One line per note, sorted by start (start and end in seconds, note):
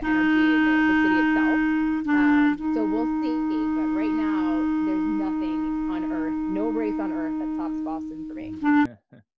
0.01 2.05 D#4
2.05 2.55 D4
2.55 8.58 D#4
8.61 8.86 D4